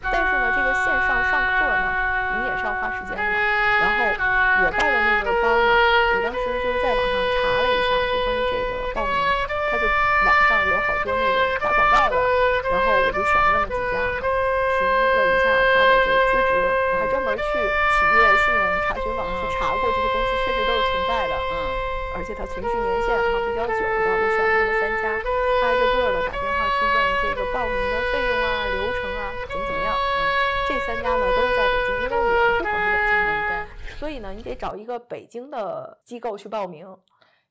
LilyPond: \new Staff \with { instrumentName = "oboe" } { \time 4/4 \tempo 4 = 57 fis'2. gis'4 | fis'8 gis'8 ais'4 b'2~ | b'8 cis''8 d''4. c''8 d''8 b'8 | c''8 d''8 b'8 c''2~ c''8~ |
c''8 d''4. c''2~ | c''4. ais'4 a'4. | b'4 cis''4 b'2 | cis''4. b'4 ais'8 gis'4 | }